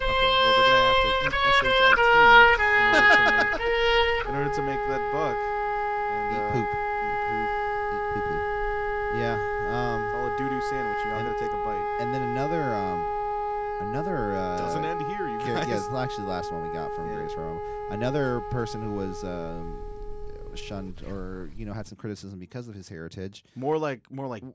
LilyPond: \new Staff \with { instrumentName = "oboe" } { \time 4/4 \tempo 4 = 92 c''2 cis''8 c''8 ais'4 | gis'4. ais'4 gis'4.~ | gis'1~ | gis'1~ |
gis'1~ | gis'1~ | gis'1~ | gis'1 | }